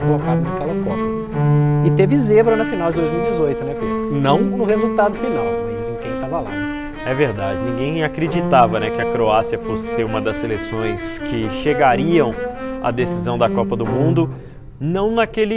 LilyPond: \new Staff \with { instrumentName = "double bass" } { \time 4/4 \tempo 4 = 134 d8 e8 fis8 g8 a4 d4~ | d4. d'4 ais4.~ | ais8 a4 g4 a4 ais8~ | ais4. c'4 d'4 dis'8~ |
dis'8 c'2 f4 ais8~ | ais4. a8 ais8 c'8 d'8 e'8 | f'8 e'8 d'8 c'8 b8 g8 a8 b8 | c'4 f4 g4 c4 | }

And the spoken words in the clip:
colocado naquela Copa. E teve zebra na final de 2018, né, Pedro? Não no resultado final, mas em quem estava lá. Né? É verdade. Ninguém acreditava né, que a Croácia fosse ser uma das seleções que chegariam à decisão da Copa do Mundo. Não naquele